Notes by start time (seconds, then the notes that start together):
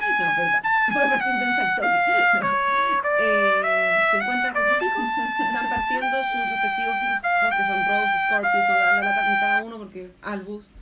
0.00 G#5
0.63 A5
0.91 G#5
1.20 F#5
1.81 F5
2.41 C#5
3.03 D5
3.63 E5
4.20 F#5
4.54 D5
4.80 A5
6.01 G5
7.23 F5
7.51 G5
8.42 F5
9.01 G5